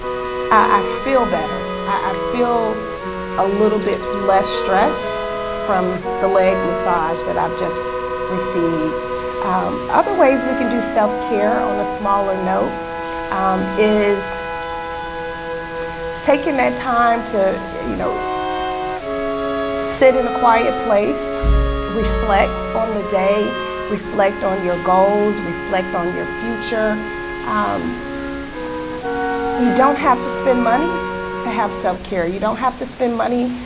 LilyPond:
<<
  \new Staff \with { instrumentName = "flute" } { \time 4/4 \tempo 4 = 60 dis''2 cis''2 | dis''4 e''4 fis''8 e''8 dis''4~ | dis''2 e''4 fis''4 | gis''1~ |
gis''2 fis''4 e''4 | fis''4 e''8 dis''2~ dis''8 | cis''1~ | cis''4 fis''4 cis''2 | }
  \new Staff \with { instrumentName = "oboe" } { \time 4/4 b'2. ais'4 | b'2 cis''4 b'4~ | b'2 gis'4 b'4~ | b'1~ |
b'2 c''4 cis''4 | dis''4 cis''2 c''4 | gis'1~ | gis'4 fis'8 gis'8 ais'2 | }
  \new Staff \with { instrumentName = "clarinet" } { \time 4/4 fis'4 gis'2 fis'4~ | fis'4 gis'4 fis'2~ | fis'2 e'4 dis'4 | e'1~ |
e'2 fis'4 gis'4 | a'4 gis'4 a'4 gis'8 fis'8 | f'1~ | f'8 dis'8 cis'4 fis'2 | }
  \new Staff \with { instrumentName = "bassoon" } { \time 4/4 b8 ais8 gis8 fis8 e4 fis4 | b8 ais8 gis4 ais4 b4~ | b2 cis'4 b4 | e'2. e4~ |
e4 e'4 dis'4 cis'4 | c'4 cis'4 fis4 gis4 | cis1 | cis'8 b8 ais4 fis2 | }
>>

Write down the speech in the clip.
I, I, feel better. I, I feel a little bit less stress from the leg massage that I've just received. Um, other ways we can do self care on a smaller note um, is taking that time to, you know, sit in a quiet place, reflect on the day, reflect on your goals, reflect on your future. Um, you don't have to spend money to have self-care. You don't have to spend money